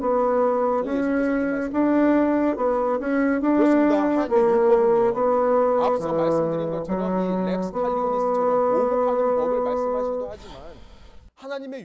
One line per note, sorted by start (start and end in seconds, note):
0.00 0.84 B3
0.84 1.69 C#4
1.72 2.56 D4
2.56 2.99 B3
2.99 3.41 C#4
3.41 4.27 D4
4.29 5.13 A#3
5.13 5.98 B3
5.98 6.84 E3
6.88 7.71 F#3
7.71 10.29 B3